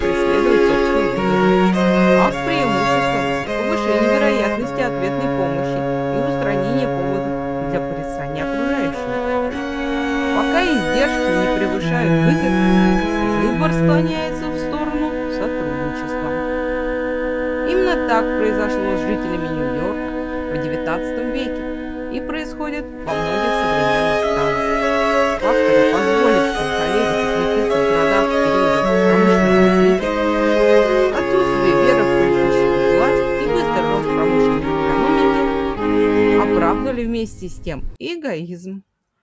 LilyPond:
<<
  \new Staff \with { instrumentName = "violin" } { \time 4/4 \tempo 4 = 52 cis''4. dis''8 f''4 dis''4 | f''1~ | f''16 fis''2 gis''4.~ gis''16~ | gis''16 fis''2.~ fis''8.~ |
fis''1 | gis''4 e''4 fis''2 | e''8 dis''8 e''4 dis''4 cis''4 | c''4 ais'8 gis'8 ais'4 gis'4 | }
  \new Staff \with { instrumentName = "violin" } { \time 4/4 gis'4 ais'8 c''8 cis''4 c''4 | cis''1~ | cis''4~ cis''16 b'2~ b'8.~ | b'1~ |
b'1 | dis''4. cis''8 c''8 cis''8 dis''4 | cis''2 c''4 gis'4~ | gis'2 g'4 dis'4 | }
  \new Staff \with { instrumentName = "viola" } { \time 4/4 f'4 fis'4 gis'2~ | gis'1~ | gis'16 cis'4 dis'4 e'4.~ e'16~ | e'16 dis'2.~ dis'8.~ |
dis'1 | gis'2 a'4 gis'4~ | gis'4 a'8 fis'8 dis'8 gis'16 fis'16 f'4~ | f'4 ais8 c'8 cis'4 c'4 | }
  \new Staff \with { instrumentName = "cello" } { \time 4/4 cis'4 fis4 cis4 gis4 | cis2.~ cis16 cis'8 b16~ | b16 ais4 b4 e8 fis8 gis8 e16~ | e16 b2.~ b8.~ |
b1 | c'4 cis'4 dis'8 cis'8 c'4 | cis'4 fis4 gis4 cis4~ | cis4 dis2 gis,4 | }
>>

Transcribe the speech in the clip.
преследовать собственную выгоду, а к преимуществам повышение вероятности ответной помощи и устранение поводов для порицания окружающими. Пока издержки не превышают выгод, выбор склоняется в сторону сотрудничества. Именно так произошло с жителями Нью-Йорка в XIX веке и происходит во многих современных странах. Факторы, позволившие холере закрепиться в городах периода промышленного развития, отсутствие веры в политическую власть и быстрый рост промышленной экономики оправдывали вместе с тем эгоизм.